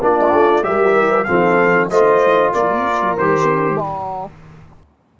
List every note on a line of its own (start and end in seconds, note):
0.00 0.32 A#3
0.00 0.62 D4
0.00 0.65 F4
0.00 0.63 D5
0.33 0.64 A3
0.62 1.27 G3
0.62 1.26 G4
0.62 1.27 A#4
0.62 1.24 E5
1.24 1.89 F3
1.24 1.90 C4
1.24 1.90 A4
1.24 1.87 F5
1.89 2.53 A3
1.89 3.17 F4
1.89 2.52 C5
1.89 2.53 D#5
2.52 3.17 A#3
2.52 3.79 A#4
2.52 3.16 D5
3.17 3.81 D#3
3.17 3.83 G4
3.17 3.81 C5